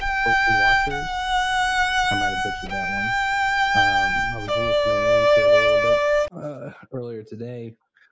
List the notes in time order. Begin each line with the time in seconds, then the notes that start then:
0.00 G5
0.90 F#5
2.69 G5
4.48 D5